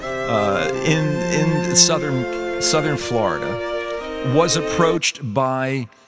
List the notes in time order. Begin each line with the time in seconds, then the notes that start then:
0.00 C3 G4 C5 E5
0.51 F5
0.74 A5
1.00 F3 F4
1.99 A3 F5
2.99 A#3 A#4 D5
3.99 C4 D#4 D#5
4.50 A4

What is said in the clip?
uh, in in southern southern florida was approached by